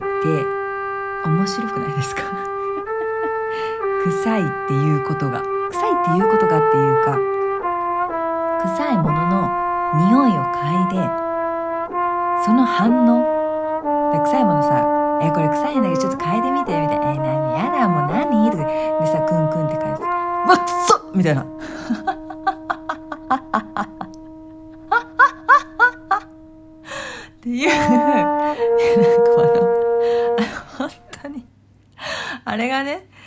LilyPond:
\new Staff \with { instrumentName = "trombone" } { \time 4/4 \tempo 4 = 63 g'2. a'4 | g'2 f'8 a'4 g'8 | f'8 e'4 f'2 e'8~ | e'8 f'4 dis'4 d'4.~ |
d'8 c'8 f'8 d'8 dis'8 f'8 d'8 dis'8~ | dis'4 f'4 dis'2~ | dis'1~ | dis'4 d'4 ais2 | }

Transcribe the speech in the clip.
て面白くないですか？臭いっていうことが。臭いっていうことがっていうか臭いものの匂いを嗅いでその反応。臭いものさ「えこれ臭いんだけどちょっと嗅いでみて」みたいな「え何やだもう何?」とかでさクンクンって返す「わっくそ!」みたいな。っていう。なんかあのあれがね